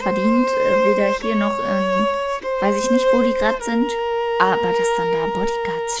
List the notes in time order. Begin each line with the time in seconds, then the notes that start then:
0.00 C5
1.21 C#5
2.43 C5
3.59 A#4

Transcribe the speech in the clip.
verdient, äh, weder hier noch in, weiß ich nicht, wo die gerade sind, aber dass dann da Bodyguards